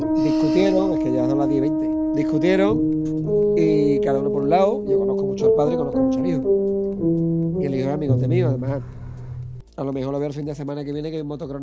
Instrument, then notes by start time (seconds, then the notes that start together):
tuba
0.00 D#4
2.69 D#3
3.25 G#3
4.85 G3
5.39 A3
5.64 B3
5.93 C4
6.43 G3
6.99 E3
7.52 F#3
8.07 B2